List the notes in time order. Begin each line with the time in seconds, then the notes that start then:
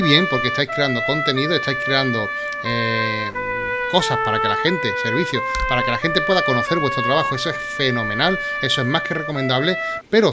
0.00 D5
0.68 E5
1.35 D5
2.65 C5
3.33 B4
3.99 A4
4.65 B4
5.33 C5
6.01 D5
6.66 C#5
7.33 D5
9.34 E5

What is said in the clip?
bien porque estáis creando contenido, estáis creando eh, cosas para que la gente, servicios, para que la gente pueda conocer vuestro trabajo. Eso es fenomenal, eso es más que recomendable, pero